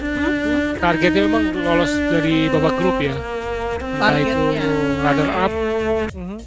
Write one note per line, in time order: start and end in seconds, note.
0.00 0.76 D4
0.78 1.54 D#4
1.54 2.29 D4
2.29 3.04 C4
3.04 3.80 A#3
3.80 4.56 C4
4.57 5.33 C#4
5.33 6.09 A3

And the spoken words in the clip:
hmm, hmm, targetnya memang lolos dari babak grup ya. Entah Targetnya. itu runner up mhm.